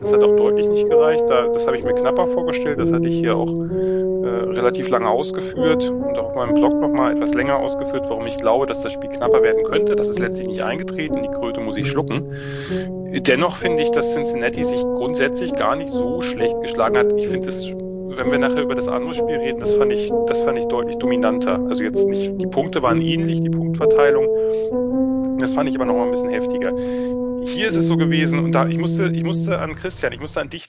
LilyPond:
\new Staff \with { instrumentName = "tuba" } { \time 4/4 \tempo 4 = 65 gis4 ais4 b4 e4 | fis2 b8 cis'8 d'4 | cis'2 a8 gis8 fis4 | cis'8. cis4 fis4 ais4 b16~ |
b8. cis'8 b8 ais8 gis8 fis4 b16~ | b8. ais8 gis8 ais4 b4 g16~ | g16 fis8 e4 a4 b16 c'4 | b2 e2 | }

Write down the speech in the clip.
Es hat auch deutlich nicht gereicht. Da, das habe ich mir knapper vorgestellt. Das hatte ich hier auch äh, relativ lange ausgeführt und auch meinem Blog nochmal etwas länger ausgeführt, warum ich glaube, dass das Spiel knapper werden könnte. Das ist letztlich nicht eingetreten. Die Kröte muss ich schlucken. Dennoch finde ich, dass Cincinnati sich grundsätzlich gar nicht so schlecht geschlagen hat. Ich finde es wenn wir nachher über das andere Spiel reden, das fand ich, das fand ich deutlich dominanter. Also jetzt nicht, die Punkte waren ähnlich, die Punktverteilung. Das fand ich aber noch mal ein bisschen heftiger. Hier ist es so gewesen, und da, ich musste, ich musste an Christian, ich musste an dich